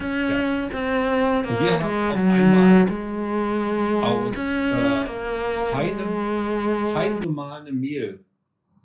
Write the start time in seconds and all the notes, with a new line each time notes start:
0.00 C#4
0.72 C4
1.44 A#3
1.81 G#3
2.15 F#3
2.88 G#3
4.35 C#4
5.06 A#3
5.77 G#3